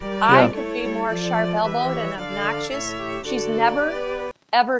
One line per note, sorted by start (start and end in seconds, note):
0.00 0.51 G3
0.00 0.26 G4
0.00 0.53 A#4
0.00 0.54 D5
0.26 0.53 F4
0.51 0.78 A3
0.51 1.08 E4
0.51 1.61 A4
0.51 1.08 C#5
0.83 1.09 G3
1.08 1.61 F3
1.08 1.62 F4
1.08 1.62 D5
1.61 2.16 E3
1.61 2.16 G4
1.61 1.88 B4
1.61 2.18 E5
1.91 2.16 C#5
2.16 2.70 D3
2.16 2.97 A4
2.16 2.70 D5
2.16 2.70 F5
2.70 3.22 A2
2.70 3.24 C#5
2.70 3.24 E5
2.97 3.24 G4
3.22 3.76 D3
3.22 3.76 F#4
3.22 3.78 A4
3.22 4.31 D5
3.76 4.31 B3
3.76 4.31 G4
3.76 4.31 B4